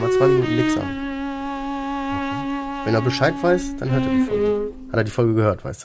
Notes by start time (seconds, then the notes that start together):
0.00 F#4
0.42 D#4
0.79 C#4
3.87 C4
4.27 G#3